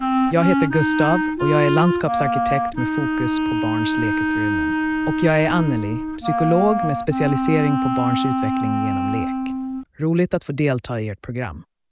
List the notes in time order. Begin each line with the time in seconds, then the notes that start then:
0.00 C4
0.34 C#4
0.69 D#4
1.36 F4
2.04 A#3
2.73 D#4
6.20 A#3
7.07 C4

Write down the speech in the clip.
Jag heter Gustav och jag är landskapsarkitekt med fokus på barns lekutrymmen. Och jag är Anneli, psykolog med specialisering på barns utveckling genom lek. Roligt att få delta i ert program.